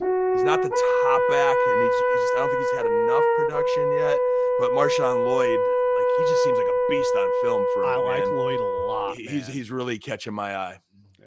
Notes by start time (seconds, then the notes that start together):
0.00 F#4
0.71 B4
2.81 A#4
3.53 B4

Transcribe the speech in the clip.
he's not the top back, and he's he just I don't think he's had enough production yet. But Marshawn Lloyd, like he just seems like a beast on film for me. I like man. Lloyd a lot. He- he's he's really catching my eye.